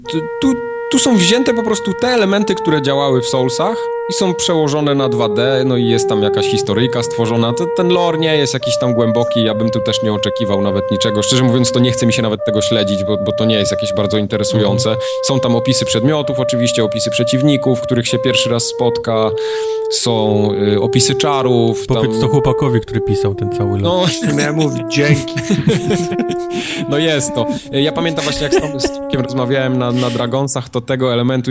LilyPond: \new Staff \with { instrumentName = "horn" } { \time 4/4 \tempo 4 = 63 ais'2~ ais'8 a'8 ais'4~ | ais'4 gis'4 g'4 ais'4~ | ais'4 d''4 c''2~ | c''4 d''2 c''4~ |
c''4 d''2 c''8 ais'8 | a'4 g'2 a'4 | g'8 f'8 e'2 f'4 | e'8 d'8 cis'2. | }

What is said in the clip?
tu- Tu, tu są wzięte po prostu te elementy, które działały w Soulsach i są przełożone na 2D, no i jest tam jakaś historyjka stworzona. Te- Ten lore nie jest jakiś tam głęboki, ja bym tu też nie oczekiwał nawet niczego. Szczerze mówiąc, to nie chce mi się nawet tego śledzić, bo, bo to nie jest jakieś bardzo interesujące. Są tam opisy przedmiotów, oczywiście opisy przeciwników, których się pierwszy raz spotka. Są y, opisy czarów. Powiedz tam... to chłopakowi, który pisał ten cały lot. No, Miałem mówić, dzięki. No jest to. Ja pamiętam właśnie, jak z Tom- z Tomkiem rozmawiałem na, na Dragonsach, to tego elementu